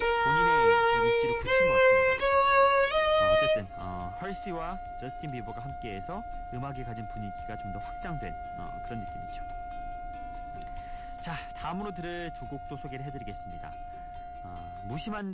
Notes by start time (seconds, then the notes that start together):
0.00 A#4
1.46 C5
2.19 C#5
2.90 D#5
3.61 F5